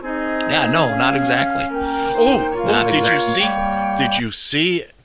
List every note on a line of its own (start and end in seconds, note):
0.00 0.83 C4
0.00 0.86 D#4
0.00 1.69 G#4
0.00 0.86 D#5
0.86 2.12 C#4
0.86 1.70 C#4
0.86 1.70 F5
1.69 3.37 A#3
1.69 2.11 A#4
1.69 2.56 G5
2.12 2.53 D#4
2.12 2.51 C5
2.51 3.36 F4
2.51 4.17 C#5
2.57 3.38 F5
3.37 4.20 G3
3.37 4.20 A#3
3.37 4.20 G5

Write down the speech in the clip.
Yeah, no, not exactly. Oh, oh! Not did you see? Did you see